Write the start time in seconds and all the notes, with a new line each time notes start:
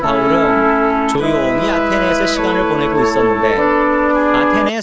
0.00 A3 C#4 E4 A4
1.18 G#3 E4 B4 E5
2.36 A3 C#5
2.96 A4
3.54 B3 D4 D5
4.13 G#4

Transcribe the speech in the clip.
바울은 조용히 아테네에서 시간을 보내고 있었는데 아테네의